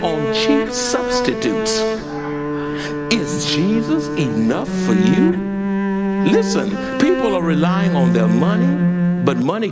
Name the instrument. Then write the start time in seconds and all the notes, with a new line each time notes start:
cello
0.00 A3
0.66 B3
1.31 A3
1.99 D3
4.65 F#3
5.34 G3
6.73 C4
7.40 F3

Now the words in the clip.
on cheap substitutes. Is Jesus enough for you? Listen, people are relying on their money, but money